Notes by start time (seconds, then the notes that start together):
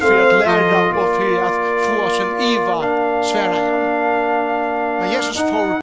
0.00 A3 C4 C5 F5
0.44 F3 F4 A4 D#5
0.92 A#3 A#4 D5
2.80 D4 F5
5.34 D#4 F#5